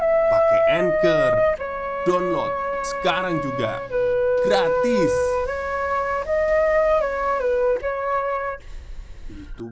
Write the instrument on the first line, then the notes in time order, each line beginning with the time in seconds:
flute
0.00 E5
0.78 D#5
1.58 C#5
3.90 B4
5.46 C#5
6.25 D#5
7.00 C#5
7.39 B4
7.81 C#5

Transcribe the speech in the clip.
pakai Anchor. Download sekarang juga. Gratis. Itu